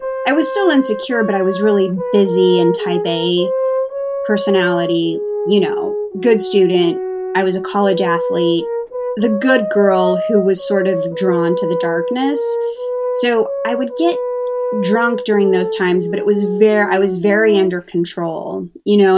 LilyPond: \new Staff \with { instrumentName = "horn" } { \time 4/4 \tempo 4 = 108 c''2 cis''4. b'8 | ais'4 gis'8 ais'8 c''4 cis''4~ | cis''4 gis'2 fis'4~ | fis'2 b'4. ais'8 |
b'8 cis''8 dis''2 cis''4 | b'2 ais'4 b'4 | cis''4 b'2~ b'8 a'8~ | a'8 gis'4. fis'4 e'4 | }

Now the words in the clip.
I was still insecure, but I was really busy and type A personality, you know, good student. I was a college athlete the good girl who was sort of drawn to the darkness. So I would get drunk during those times, but it was very, I was very under control, you know,